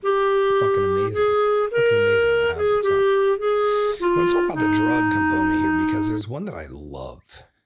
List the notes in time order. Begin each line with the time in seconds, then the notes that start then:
0.03 G4
1.12 G#4
1.71 A#4
2.56 G#4
2.82 G4
3.38 G#4
3.99 F4
4.52 D#4